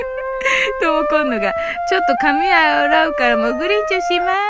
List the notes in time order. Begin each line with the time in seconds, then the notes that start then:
0.00 C5
0.85 D5
1.28 E5
1.74 F5
2.17 G5
2.61 F5
3.04 D5
3.48 D#5
3.91 F5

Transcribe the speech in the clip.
ともこんのが、ちょっと髪洗うからもぐりんちょしま